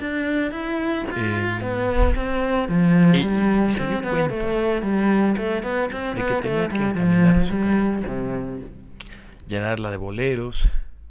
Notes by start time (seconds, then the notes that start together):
0.00 D4
0.51 E4
1.10 F4
1.61 B3
2.15 C4
2.68 F3
3.21 G3
3.78 C4
4.03 B3
4.29 A3
4.82 G3
5.37 A3
5.63 B3
5.92 C4
6.16 B3
6.43 A3
6.71 G3
6.94 F3
7.49 G3
8.06 C3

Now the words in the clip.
Em, y, y se dio cuenta de que tenía que encaminar su carrera. Llenarla de boleros,